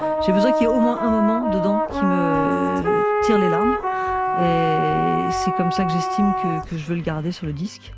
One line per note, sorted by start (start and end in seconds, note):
0.00 0.95 D#4
0.95 1.41 E4
1.41 1.89 D#4
1.90 2.84 C#4
2.84 3.79 G#4
3.82 6.68 F#4